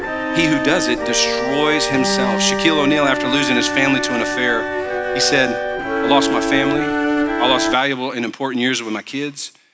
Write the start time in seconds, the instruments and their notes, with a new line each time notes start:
0.00 double bass C4, cello D#4, clarinet D#5 A5
0.96 double bass A#3, cello G4, clarinet D5 A#5
1.95 double bass G3
2.88 double bass D4, cello F#4, clarinet A5
4.84 double bass B3, clarinet G5
5.81 double bass C#4, cello E4, clarinet A4
6.76 double bass D4, cello D4, clarinet F#5
7.26 cello E4, clarinet G5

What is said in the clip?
He who does it destroys himself. Shaquille O'Neal, after losing his family to an affair, he said, I lost my family. I lost valuable and important years with my kids,